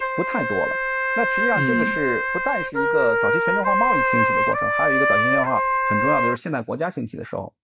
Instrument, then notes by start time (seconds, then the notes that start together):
trumpet
0.00 C5
2.74 A#4
3.64 C5
4.54 D5
5.45 C5